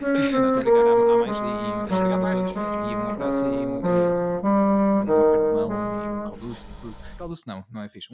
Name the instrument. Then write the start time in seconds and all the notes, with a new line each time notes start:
bassoon
0.00 C#4
0.31 C4
0.64 A#3
1.25 G#3
1.89 F#3
2.54 G#3
3.17 C#3
3.82 F3
4.42 G3
5.06 D#3
5.67 G#3